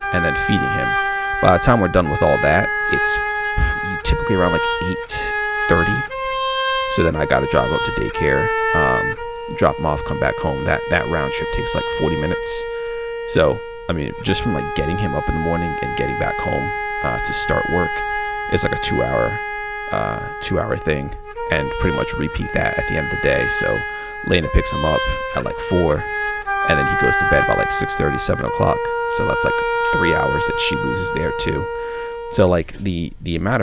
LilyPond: \new Staff \with { instrumentName = "oboe" } { \time 4/4 \tempo 4 = 59 g'2 gis'2 | ais'4 gis'4 c''4 ais'4 | a'4 ais'2.~ | ais'2 gis'2~ |
gis'1~ | gis'4 ais'4 gis'2 | c''4 ais'8 gis'8 g'2 | ais'1 | }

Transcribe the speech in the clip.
and then feeding him. By the time we're done with all that, it's typically around like eight thirty so then I got to drive up to daycare, um, drop him off, come back home. That that round trip takes like 40 minutes. So I mean, just from like getting him up in the morning and getting back home uh, to start work is like a two hour uh, two hour thing, and pretty much repeat that at the end of the day. So Lena picks him up at like four, and then he goes to bed by like 6 30, 7 o'clock. So that's like three hours that she loses there too. So like the the amount